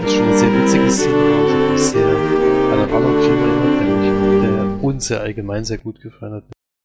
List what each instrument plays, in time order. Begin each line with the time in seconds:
0.00 cello G3, viola A#3, violin D4 A#4
0.50 viola C4, violin E4
0.96 cello D3, viola D4, violin F#4 A4
1.45 viola C4
1.91 cello D#3, viola A#3, violin G4
2.40 cello C3, violin D#4
2.88 cello D3, viola A3, violin D4 F#4
3.39 viola A#3
3.60 viola C4
3.82 cello G2, viola A#3, violin G4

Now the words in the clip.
Was schon eine sehr witzige Szene war und das hat mich sehr an einen anderen Film erinnert, der mich, der uns sehr allgemein sehr gut gefallen hat.